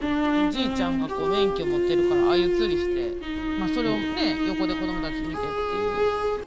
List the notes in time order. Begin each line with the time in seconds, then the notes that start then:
0.01 D4
0.53 C4
1.08 G4
1.61 F4
3.21 D#4
5.33 G#4